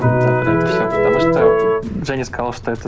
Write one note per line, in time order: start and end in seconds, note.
0.00 0.43 B2
0.00 0.45 D#4
0.00 0.47 F#4
0.00 0.90 B4
0.43 0.66 E3
0.43 1.82 E4
0.50 0.69 G#4
0.67 0.90 F#3
0.67 0.91 A4
0.90 1.15 G#3
0.90 1.60 B4
0.90 1.36 E5
1.17 1.37 E3
1.37 1.82 A3
1.37 1.84 C#5
1.62 1.85 A4